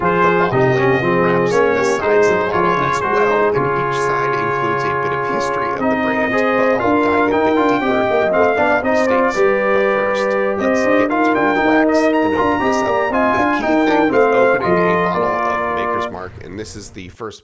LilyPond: <<
  \new Staff \with { instrumentName = "trumpet" } { \time 4/4 \tempo 4 = 119 c''4 dis''2 cis''4 | c''4 cis''4 c''4 cis''4~ | cis''2.~ cis''8 dis''8~ | dis''4. f''4 g''4.~ |
g''8 f''4 dis''8 d''2~ | d''4 dis''4 f''8 g''4 dis''8 | ais''2 gis''4 g''4 | f''4 dis''4 d''2 | }
  \new Staff \with { instrumentName = "horn" } { \time 4/4 gis'4 g'4 gis'4. g'8 | gis'1~ | gis'1 | ais'8 c''4 ais'2 dis''8~ |
dis''4 d''8 c''4 b'4.~ | b'4 c''4 ais'2~ | ais'4 dis''8 d''8 dis''8 f''8 ais'4 | c''4 a'4 ais'2 | }
  \new Staff \with { instrumentName = "trombone" } { \time 4/4 f'4 dis'8 cis'8 c'4 cis'4 | dis'4 f'4 fis'8 dis'8 f'4~ | f'2.~ f'8 dis'8~ | dis'8 gis'4 f'4 dis'8 f'8 g'8~ |
g'8 c'8 d'8 dis'8 f'8 g'4.~ | g'2 f'4 dis'4~ | dis'8 f'8 g'4 f'4 dis'8 d'8 | c'4 f'2. | }
  \new Staff \with { instrumentName = "tuba" } { \time 4/4 f4 c4 f4 ais4 | gis8 fis8 f8 cis8 gis4 cis4~ | cis2~ cis8 cis'4 c'8~ | c'4. d'4 dis'8 d'8 c'8 |
ais8 a8 b8 c'4 g4.~ | g4 c'8 d'8 dis'8 d'8 dis'4~ | dis'8 d'8 c'8 ais8 c'8 d'8 dis'4 | a4 f4 ais2 | }
>>